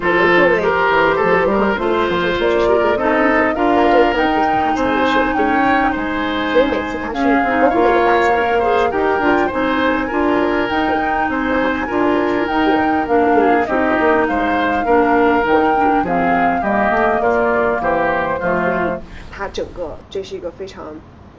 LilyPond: <<
  \new Staff \with { instrumentName = "flute" } { \time 4/4 \tempo 4 = 101 c''1 | d''4 dis''4 f''4 g''4 | gis''4 g''4 gis''2 | f''2. g''4 |
gis''2 g''4 gis''4~ | gis''4 g''4 f''4 dis''4 | f''2 g''4 f''4 | dis''4 d''4 c''2 | }
  \new Staff \with { instrumentName = "oboe" } { \time 4/4 a'4 ais'4 a'8 ais'8 c''4~ | c''8 ais'8 a'4 ais'2 | c''4 cis''4 c''2 | gis'4 cis''4. c''8 ais'4 |
c''4 ais'2 c''4 | ais'2~ ais'8 gis'8 g'4 | c''4 ais'2 gis'4 | g'4 f'4 g'4 f'4 | }
  \new Staff \with { instrumentName = "clarinet" } { \time 4/4 f'4 g'2 f'4~ | f'4 dis'4 f'4 dis'4~ | dis'1 | cis'8 dis'8 f'4 ais'8 gis'8 g'8 f'8 |
dis'4 f'4 dis'2 | f'4 dis'4 d'4 dis'4~ | dis'4 d'4 dis'8 d'8 c'4 | ais2. a4 | }
  \new Staff \with { instrumentName = "bassoon" } { \time 4/4 f4. e8 f8 g8 a8 f8 | ais4 c'4 d'4 dis'4 | c'4 cis'4 gis2 | cis'8 c'8 ais2 dis'8 d'8 |
c'4 d'4 dis'4 c'4 | d'4 dis'4 ais4 c'8 ais8 | gis4 ais4 dis4 f4 | g8 a8 ais4 e4 f4 | }
>>